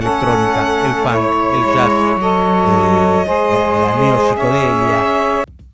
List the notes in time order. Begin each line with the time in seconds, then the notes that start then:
0.00 A3 C#4 A4 F#5
1.07 E4 C#5
1.64 G#3
2.16 F#3 A4 D#5
3.25 G#3 G#4 C5
4.36 C#4 C#5 E5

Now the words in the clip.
electrónica, el funk, el jazz, eh, la, la neopsicodelia.